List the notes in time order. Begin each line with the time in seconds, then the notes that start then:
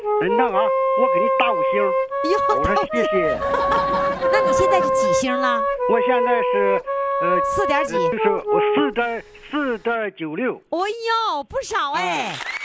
0.00 G#4
0.24 A#4
0.52 C5
2.08 C#5
2.89 D#5
3.37 C#5
4.20 C5
5.23 C#5
5.76 B4
6.83 C#5
7.90 B4
8.14 A4
8.42 G#4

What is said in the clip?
那那啊，我给你打五星，哟，我说谢谢。那你现在是几星了？我现在是呃四点几呃？就是我四点四点九六，哎呦，不少哎！